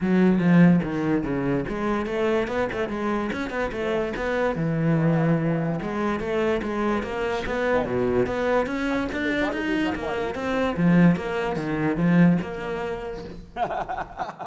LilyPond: \new Staff \with { instrumentName = "cello" } { \time 4/4 \tempo 4 = 145 fis4 f4 dis4 cis4 | gis4 a4 b8 a8 gis4 | cis'8 b8 a4 b4 e4~ | e2 gis4 a4 |
gis4 ais4 b4 b,4 | b4 cis'4 d'4 dis'4 | ais4 c'4 f4 ais4 | dis4 f4 ais2 | }